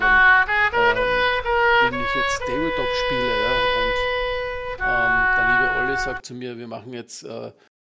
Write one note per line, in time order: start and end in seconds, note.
0.00 0.46 F#4
0.47 0.70 G#4
0.72 0.94 A#4
0.94 1.42 B4
1.44 1.91 A#4
1.91 2.39 C#5
2.39 4.77 B4
4.78 6.20 F#4